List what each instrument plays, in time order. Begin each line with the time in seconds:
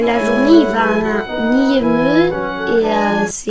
0.00 tuba C#4, trombone E4, horn C#5, oboe G#5
0.27 tuba B3
0.51 tuba A3, oboe F#5
0.75 tuba G#3, horn B4, oboe G#5
1.01 tuba F#3, horn A4, oboe F#5
1.27 tuba B3, trombone D#4, horn B4
1.78 tuba E3, trombone E4, oboe G#5
2.30 tuba F#3, trombone C#4, oboe F#5
2.56 horn A4
2.80 trombone D4, horn B4, oboe G#5
3.07 tuba F3, horn G#4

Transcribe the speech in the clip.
la journée, il va à Niemeux et euh, c'est